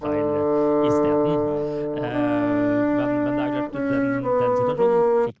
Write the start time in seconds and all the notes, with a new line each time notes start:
0.00 D3
2.11 D4
3.72 C#4
4.22 B3
4.76 A#3